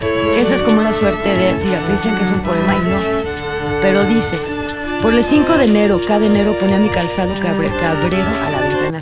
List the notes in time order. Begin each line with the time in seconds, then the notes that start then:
0.00 A3 E4 C#5
0.21 G#3
0.39 F#3 F#4 D5
0.60 D3 D4
0.80 A3 A4 E5
1.20 A2 C#4
1.61 D3 D4 F#5
1.80 E3
2.03 F#3
2.43 G3 B4 E5
2.84 A3 C#4 A4
3.24 D3 D4 F#5
4.45 D4 A5
4.85 F4 D5
5.26 C4 D#5
5.66 A#3 D5 A#5
7.28 G3 G4
7.68 D4 C5 A5
7.89 A#4 A#5
8.10 C#4 E5 A5
8.50 D4 F#4 D5
8.72 C5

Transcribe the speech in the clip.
Que eso es como una suerte de, fíjate, dicen que es un poema y no. Pero dice, por el 5 de enero, cada enero ponía mi calzado cabre- cabrero a la ventana